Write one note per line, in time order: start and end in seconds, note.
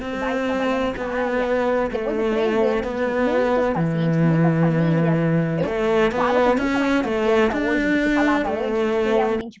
0.00 0.94 C4
0.96 1.90 B3
1.90 2.83 A3
2.83 3.75 B3
3.75 5.62 E3
5.65 6.11 A3
6.11 6.57 B3
6.57 7.04 C#4
7.04 7.51 A3
7.51 8.45 D4
8.45 9.39 A3